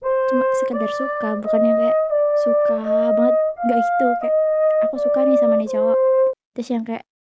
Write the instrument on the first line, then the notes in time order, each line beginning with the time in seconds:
horn
0.02 C5
0.72 D5
1.44 D#5
2.10 D5
2.82 D#5
3.56 F5
4.21 D#5
4.94 D5
5.66 C5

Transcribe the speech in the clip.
cuma sekedar suka bukan yang kayak suka banget nggak gitu kayak aku suka nih sama nih cowok. Terus yang kayak